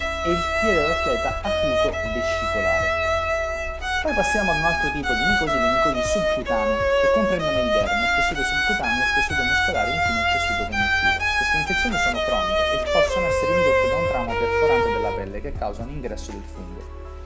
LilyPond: \new Staff \with { instrumentName = "violin" } { \time 4/4 \tempo 4 = 126 e''2. dis''4 | e''1 | fis''8 gis''2 fis''4 e''8~ | e''8 dis''4 cis''2 dis''8~ |
dis''8 f''4 fis''4 gis''4 fis''8~ | fis''8 f''2 g''4 gis''8~ | gis''8 g''8 f''8 dis''4. d''8 c''8~ | c''2 ais'2 | }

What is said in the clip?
e il piede d'atleta acuto vescicolare. Poi passiamo ad un altro tipo di micosi, le micosi subcutanee, che comprendono il derma, il tessuto subcutaneo, il tessuto muscolare e infine il tessuto connettivo. Queste infezioni sono croniche e possono essere indotte da un trauma perforante della pelle che causa un ingresso del fungo.